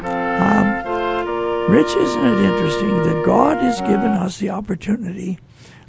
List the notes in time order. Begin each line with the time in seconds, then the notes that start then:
0.00 F3 C4 A4 F5
0.84 A3 F4 C5
1.24 A#3 A#4 D5
3.36 F5
3.75 F#3 C#4 F#5